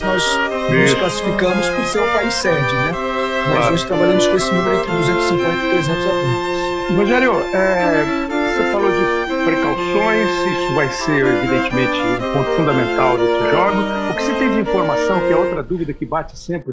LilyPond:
<<
  \new Staff \with { instrumentName = "violin" } { \time 4/4 \tempo 4 = 123 dis''2. gis''4 | f''4 g''4 e''2 | d''4 e''4 f''4 g''4 | a''2~ a''8 g''8 a''4~ |
a''4 f''4 g''2 | a''2. f''4 | g''8 f''8 dis''4 f''4 d''4 | dis''2 d''4 c''4 | }
  \new Staff \with { instrumentName = "oboe" } { \time 4/4 ais'4 c''2 f''8 dis''8 | d''8 c''8 d''4 c''2 | a'8 b'8 c''2.~ | c''1 |
e''4 a'4 d''4 c''4~ | c''2. b'8 c''8 | d''4 c''2 ais'4~ | ais'4 c''4 ais'2 | }
  \new Staff \with { instrumentName = "viola" } { \time 4/4 g'2 gis'4 c''4 | ais'4 g'2. | f'4 g'4 f'4. e'8 | f'1 |
e'4 f'2 e'4 | f'2~ f'8 g'8 f'8 e'8 | d'4 g'4 f'2 | dis'8 d'8 c'4 d'8 dis'8 f'4 | }
  \new Staff \with { instrumentName = "bassoon" } { \time 4/4 dis'8 cis'8 c'8 ais8 gis8 g8 f4 | ais4 b4 c'2 | d'4 c'8 ais8 a4 c'4 | f2 f'4. e'8 |
d'8 cis'8 d'8 c'8 ais4 c'4 | f2 f'8 e'8 d'8 c'8 | b4 c'8 ais8 a4 ais8 a8 | g4 a4 ais4 f4 | }
>>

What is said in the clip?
nós Isso. nos classificamos por ser o país sede, né? Mas claro. hoje trabalhamos com esse número entre 250 e 300 atletas. Rogério, é, você falou de precauções, isso vai ser, evidentemente, um ponto fundamental desses jogos. O que se tem de informação, que é outra dúvida que bate sempre,